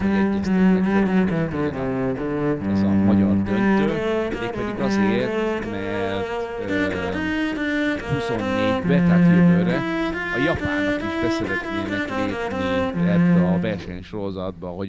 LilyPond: \new Staff \with { instrumentName = "cello" } { \time 4/4 \tempo 4 = 139 g4 fis4 g8 fis8 e8 d8 | c4 d4 g,2 | g4 a4 ais8 gis8 g4 | a4 ais2~ ais8 d'8 |
ais8 dis'4 d'4 ais4 c'8~ | c'8 f2 e'4 f'8~ | f'8 d'4 e'4 f'8 e'8 d'8 | c'8 ais8 c'4 f2 | }